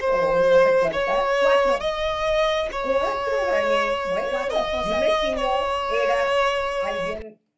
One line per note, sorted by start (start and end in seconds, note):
0.00 0.90 C5
0.92 1.80 C#5
1.80 2.69 D#5
2.71 4.49 C#5
4.49 5.36 D#5
5.36 7.15 C#5